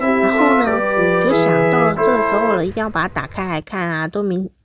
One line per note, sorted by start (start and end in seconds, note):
0.00 0.65 C4
0.00 0.33 E4
0.00 0.31 G4
0.00 0.65 E5
0.31 0.66 F4
0.31 0.64 A4
0.65 0.96 G3
0.65 1.29 G4
0.65 1.96 B4
0.65 1.30 D5
0.96 1.28 F3
1.28 1.94 E3
1.28 1.94 G#4
1.28 1.96 E5
1.95 2.63 A3
1.95 2.61 E4
1.95 2.62 A4
1.95 2.62 C5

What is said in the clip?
然后呢，我就想到了这个时候了，一定要把它打开来看啊，都明